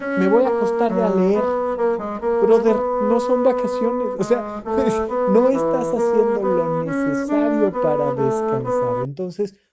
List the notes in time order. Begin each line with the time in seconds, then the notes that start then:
0.00 C#4
0.43 A#3
0.88 F#3
1.33 B3
1.77 A#3
1.98 G#3
2.20 A#3
2.65 B3
4.17 G#3
4.64 A3
5.08 B3
5.52 E3
5.96 A#3
6.41 B3
6.84 C#4
7.27 D4
7.72 B3
8.15 A3
8.64 B3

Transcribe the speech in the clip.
Me voy a acostar a leer. Brother, no son vacaciones. O sea, no estás haciendo lo necesario para descansar. Entonces,